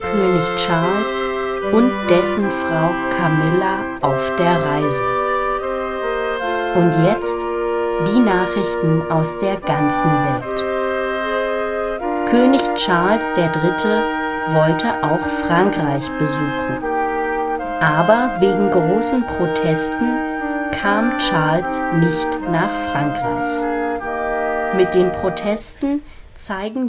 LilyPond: <<
  \new Staff \with { instrumentName = "flute" } { \time 4/4 \tempo 4 = 75 f''4 e''4 d''4 c''4~ | c''4 e''4 d''4 dis''4 | f''4 d''2. | g''4 dis''2 f''4 |
g''1 | gis''4 g''4 f''2 | g''1 | f''2 dis''2 | }
  \new Staff \with { instrumentName = "oboe" } { \time 4/4 c''2 b'4 g'4~ | g'4 c''4 d''4 c''4~ | c''4 ais'2. | d''4 c''2 ais'4~ |
ais'1 | c''4 g'4 c''4 ais'4~ | ais'2 d''4 g'4 | c''4 ais'8 gis'8 g'2 | }
  \new Staff \with { instrumentName = "clarinet" } { \time 4/4 a'4 g'4. f'8 e'4~ | e'4 g'2. | f'1 | d'4 g'4 gis'4 f'4 |
dis'1~ | dis'2. d'4 | dis'2 d'4 dis'4~ | dis'4 d'4 ais2 | }
  \new Staff \with { instrumentName = "bassoon" } { \time 4/4 f4 c'4 g4 c4~ | c4 c'4 b4 c'8 ais8 | a4 ais2. | b4 c'2 d'4 |
dis'4 dis4 dis'4 d'4 | c'4 ais4 gis4 ais4 | dis4 dis'8 d'8 c'8 b8 c'8 ais8 | gis4 ais4 dis2 | }
>>